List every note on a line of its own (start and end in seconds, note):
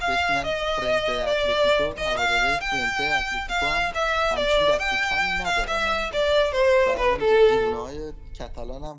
0.00 0.43 F5
0.43 1.26 D#5
1.26 1.91 D5
1.97 2.17 D#5
2.17 2.60 F5
2.60 3.48 G5
3.48 3.92 F5
3.94 4.36 E5
4.36 4.78 D5
4.78 5.44 G5
5.44 5.66 F5
5.67 6.11 E5
6.12 6.52 D5
6.52 6.96 C5
6.97 7.18 B4
7.19 7.85 A4